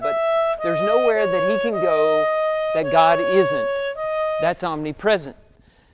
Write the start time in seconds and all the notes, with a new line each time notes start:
0.00 E5
0.57 D#5
1.14 C#5
1.71 D#5
2.81 C#5
3.95 D#5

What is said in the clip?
But there's nowhere that he can go that God isn't. That's omnipresent.